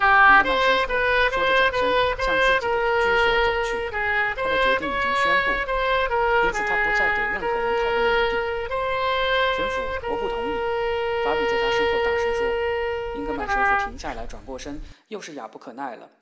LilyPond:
\new Staff \with { instrumentName = "oboe" } { \time 4/4 \tempo 4 = 138 g'4 c''4 b'4 c''4 | b'4 c''4 ais'2~ | ais'4 gis'4 c''4 cis''4~ | cis''4 c''4 ais'4 gis'4~ |
gis'4 ais'2. | c''2. ais'4~ | ais'1~ | ais'2~ ais'8. gis'16 g'4 | }